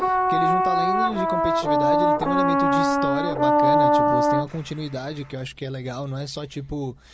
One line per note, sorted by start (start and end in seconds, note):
0.00 1.11 F#4
1.12 1.64 E4
1.64 2.20 D4
2.24 3.35 C#4
3.35 4.46 D4